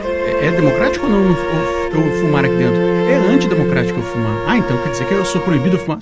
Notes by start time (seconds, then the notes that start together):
0.00 A3 F4 C5
0.96 A#3 A#4 C#5
1.89 F3 A4 C5
3.98 A#3 A#4 C#5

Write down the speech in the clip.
É, é democrático ou não eu fumar aqui dentro? É antidemocrático eu fumar. Ah, então quer dizer que eu sou proibido a fumar?